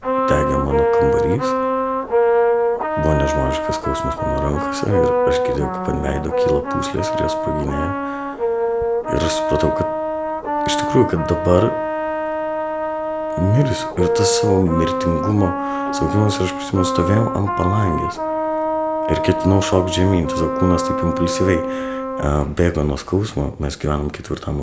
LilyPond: \new Staff \with { instrumentName = "trombone" } { \time 4/4 \tempo 4 = 86 c'4 ais4 c'4 ais4 | dis'4. e'8 dis'8 cis'8 b4 | fis4 b8 cis'8 dis'4 cis'4 | ais4 dis'2 d'4 |
dis'1 | ais4 c'4 cis'2 | c'4 f'4 dis'2~ | dis'4 c'2. | }